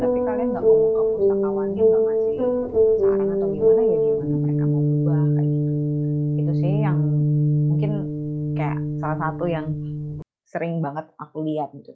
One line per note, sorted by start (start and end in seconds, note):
0.00 0.60 B3
0.61 1.18 A3
1.18 1.76 G3
1.76 2.36 A3
2.38 2.68 B3
2.72 2.98 A3
2.98 3.58 G3
3.60 4.19 A3
4.19 10.19 D3